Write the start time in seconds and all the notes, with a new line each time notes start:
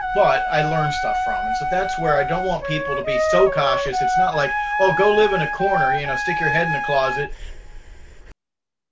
0.00 F#5
2.60 C#5
3.03 D#5
3.45 C#5
3.89 F#5
4.31 G#5
5.58 G5
6.03 G#5